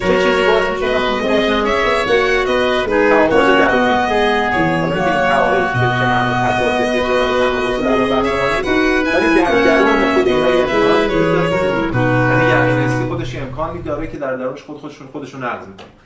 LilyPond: <<
  \new Staff \with { instrumentName = "violin" } { \time 4/4 \tempo 4 = 146 cis''2 dis''2 | e''4 fis''4 dis''4 b'4 | cis''4 dis''2 cis''4~ | cis''2 dis''2~ |
dis''1 | e''4 fis''4 gis''4 fis''4 | e''4 dis''4 e''4 cis''4~ | cis''4 b'2. | }
  \new Staff \with { instrumentName = "oboe" } { \time 4/4 ais'2 b'4 dis''4 | cis''2 b'4 gis'4 | fis'2 gis'2 | fis'1~ |
fis'4 b'2 dis''4 | cis''4 b'2 cis''4~ | cis''4 b'2. | ais'4 fis'2. | }
  \new Staff \with { instrumentName = "clarinet" } { \time 4/4 fis'2. gis'4~ | gis'4 fis'2 dis'4 | cis'4 b2. | ais2 b2~ |
b4 fis'2 gis'4~ | gis'4 fis'4 e'4 cis'4~ | cis'4 fis'4 e'4 gis'4 | fis'8 e'8 dis'2. | }
  \new Staff \with { instrumentName = "tuba" } { \time 4/4 fis2 b4 c'4 | cis'8 b8 ais4 b4 gis4 | ais4 b4 gis4 e4 | fis2 b,2 |
b2. c'4 | cis'4 dis'4 e'4 ais4~ | ais4 b4 gis4 e4 | fis4 b,2. | }
>>